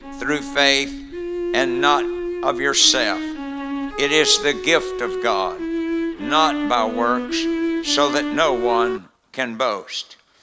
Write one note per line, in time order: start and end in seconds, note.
0.01 1.12 C#4
1.12 2.79 F4
2.79 3.35 D#4
3.35 3.90 C#4
3.90 4.46 G#4
4.50 5.58 F#4
5.58 6.14 E4
6.19 6.73 D4
6.73 7.28 B3
7.28 7.85 E4
7.85 8.41 D4
8.44 8.98 F#4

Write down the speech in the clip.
through faith and not of yourself. It is the gift of God, not by works, so that no one can boast.